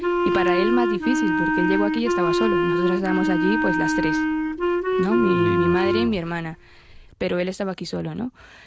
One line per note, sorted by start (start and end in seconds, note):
0.00 0.98 F4
0.98 2.00 D#4
2.03 3.02 F4
3.02 4.54 D#4
4.57 4.81 F4
4.81 5.07 F#4
5.08 6.10 F4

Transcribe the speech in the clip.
Y para él más difícil, porque él llegó aquí y estaba solo. Nosotros estábamos allí, pues las tres, ¿no? Mi, mi madre y mi hermana. Pero él estaba aquí solo, ¿no?